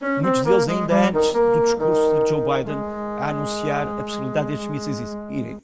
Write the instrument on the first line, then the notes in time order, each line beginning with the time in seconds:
bassoon
0.01 C#4
0.22 C4
0.44 A#3
0.67 G#3
0.89 G3
1.12 D#3
1.33 A#3
1.78 D#3
2.64 G#3